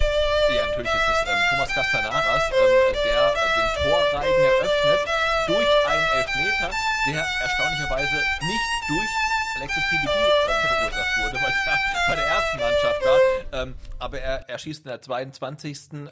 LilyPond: \new Staff \with { instrumentName = "violin" } { \time 4/4 \tempo 4 = 143 d''2 e''4 f''4 | g''4 e''4 c''4 d''4 | e''4 d''4 c''4 d''4 | e''4 d''4 e''4 g''4 |
a''4 fis''2 g''4 | ais''4 a''2 g''4 | d''4 e''4 fis''4 g''4~ | g''8 f''8 e''4 d''4 c''4 | }